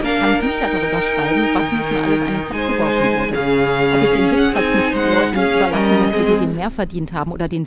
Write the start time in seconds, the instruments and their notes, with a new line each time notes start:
0.00 cello A#3, viola D4, violin A#4 F5
0.41 cello D#4, viola D#4, violin G5
1.61 cello D#3
2.52 cello G#3, violin C5 G#5
3.30 cello C#3, viola C#4, violin G#4 F5
4.12 cello C#4
4.36 violin F#5
4.52 cello C4, viola D#4, violin G#5
4.90 cello G#3, violin C5 F#5
5.33 viola C#4, cello C#4, violin G#4 F5
5.70 cello G3, violin A#4 D#5
6.11 cello G#3, viola C4, violin G#4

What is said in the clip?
Ich kann Bücher darüber schreiben, was mir schon alles an den Kopf geworfen wurde ob ich den Sitzplatz nicht Leuten überlassen möchte, die den mehr verdient haben oder den